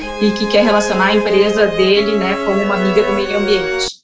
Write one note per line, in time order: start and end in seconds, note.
0.00 1.94 G#3
0.00 3.24 G#4
0.00 1.94 C5
0.00 1.29 G#5
1.29 1.94 D#5
1.94 2.59 C#4
1.94 3.88 C#5
1.94 3.23 E5
2.62 3.26 B3
3.23 3.88 A#3
3.23 3.88 F#4
3.23 3.88 F#5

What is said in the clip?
e que quer relacionar a empresa dele, né, como uma amiga do meio ambiente.